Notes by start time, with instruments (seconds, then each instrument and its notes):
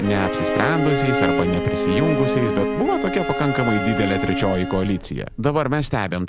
0.00 cello C4, viola D#4, violin G#4 D#5
0.72 viola C#4, cello C#4, violin F5
1.45 cello G#3, viola C4, violin D#5
2.84 viola C#4, cello C#4, violin F5